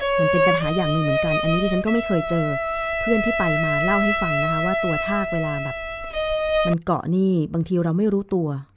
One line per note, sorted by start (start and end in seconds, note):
0.00 0.60 C#5
0.60 1.83 D#5
1.86 6.13 E5
6.13 6.73 D#5